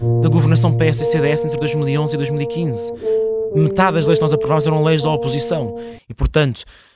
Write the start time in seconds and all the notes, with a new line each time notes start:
0.00 A#2
0.97 A#3
3.02 A3
3.50 G3
4.00 A3
4.99 A#3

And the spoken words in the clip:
da governação PS e CDS entre 2011 e 2015. Metade das leis que nós aprovámos eram leis da oposição. E, portanto,